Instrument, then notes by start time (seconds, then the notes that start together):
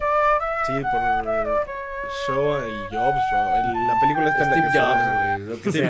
flute
0.00 D5
0.39 E5
0.81 F#5
1.25 E5
1.44 D5
1.66 C#5
2.90 F#5
3.73 A5
4.14 G5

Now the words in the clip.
Sí, por Show y Jobs, o la película está en la que Jobs, güey, lo que Steve